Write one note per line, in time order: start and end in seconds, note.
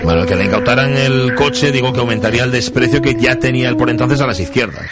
0.00 2.73 B3
2.77 3.67 E4
3.67 4.12 D#4
4.12 4.57 C#4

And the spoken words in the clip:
Bueno, que le incautaran el coche, digo que aumentaría el desprecio que ya tenía él por entonces a las izquierdas.